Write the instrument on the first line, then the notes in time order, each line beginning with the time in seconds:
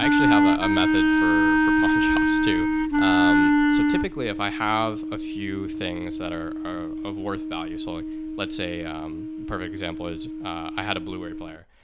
clarinet
0.00 D4
0.58 D#4
2.90 D4
4.04 D#4